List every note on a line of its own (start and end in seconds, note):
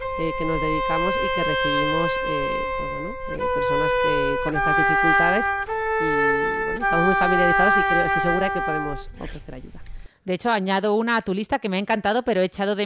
0.00 3.38 C5
3.38 4.51 B4
4.53 5.66 G4
5.67 6.80 A4
6.80 9.06 G4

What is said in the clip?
eh, que nos dedicamos y que recibimos, eh, pues bueno, personas que con estas dificultades y bueno, estamos muy familiarizados y creo, estoy segura que podemos ofrecer ayuda. De hecho, añado una a tu lista que me ha encantado, pero he echado de